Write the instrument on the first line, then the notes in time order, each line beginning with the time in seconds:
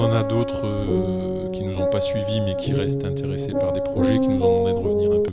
tuba
0.00 C#4
0.88 F#3
1.75 C#4
2.66 C#3
3.52 C#4
3.97 C4
4.40 A#3
4.83 G#3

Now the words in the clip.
en a d'autres euh, qui nous ont pas suivis, mais qui restent intéressés par des projets, qui nous ont demandé de revenir un peu